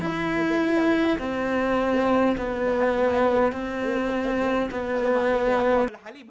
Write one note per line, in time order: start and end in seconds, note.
0.00 1.18 E4
1.18 2.36 C4
2.37 3.52 B3
3.52 4.70 C4
4.71 5.88 B3